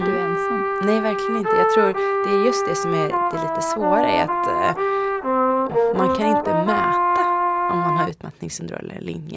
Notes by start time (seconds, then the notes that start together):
0.00 G4
1.43 A4
1.94 G4
3.10 F4
3.33 E4
3.80 D4
4.27 F4
4.76 G4
5.22 C4
5.71 A#3
5.96 C4
6.20 D4
6.44 D#4
6.66 F4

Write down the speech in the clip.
att du är ensam. Nej, verkligen inte. Jag tror det är just det som är det lite svåra är att eh, man kan inte mäta om man har utmattningssyndrom eller inte.